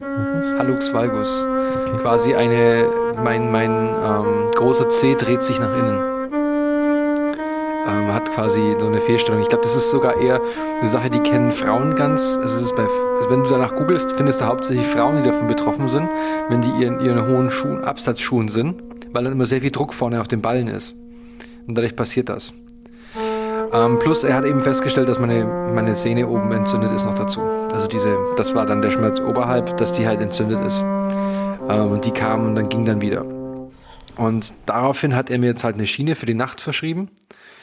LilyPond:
\new Staff \with { instrumentName = "bassoon" } { \time 4/4 \tempo 4 = 57 cis'4 c'4 ais4 a4 | ais4 c'4 d'4 dis'4 | ais2 dis'8 d'8 c'4 | b4 c'4 d'4 dis'4 |
c'4 ais2.~ | ais2 a8 ais8 c'4 | f4 g4 a8 b8 c'4 | f4 g4 c2 | }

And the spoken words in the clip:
Valgus? Hallux valgus. Okay. Quasi eine, mein, mein ähm, großer C dreht sich nach innen. Ähm, hat quasi so eine Fehlstellung. Ich glaube, das ist sogar eher eine Sache, die kennen Frauen ganz. Es ist bei, also wenn du danach googelst, findest du hauptsächlich Frauen, die davon betroffen sind, wenn die ihren, ihren hohen Schuhen, Absatzschuhen sind, weil dann immer sehr viel Druck vorne auf den Ballen ist. Und dadurch passiert das. Ähm, plus er hat eben festgestellt, dass meine, meine Sehne oben entzündet ist noch dazu. Also diese, das war dann der Schmerz oberhalb, dass die halt entzündet ist. Ähm, und die kam und dann ging dann wieder. Und daraufhin hat er mir jetzt halt eine Schiene für die Nacht verschrieben,